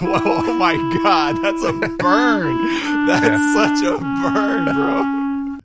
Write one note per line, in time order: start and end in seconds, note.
0.02 2.01 E4
2.01 2.39 D4
2.39 2.79 E4
2.82 3.98 D4
3.98 5.58 C#4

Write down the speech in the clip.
oh my God. That's a burn. That's such a burn, bro.